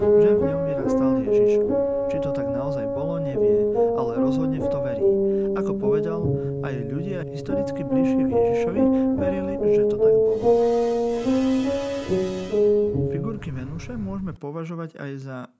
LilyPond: \new Staff \with { instrumentName = "tuba" } { \time 4/4 \tempo 4 = 144 gis4 cis'4 c'4 gis4 | cis'1 | gis4 ais4 c'4 cis'4 | g2 gis4 cis4~ |
cis2 cis'4 c'4 | ais4 c'4 cis'4 gis4 | a4 ais2 c'4 | cis'4 fis4 gis4 cis4 | }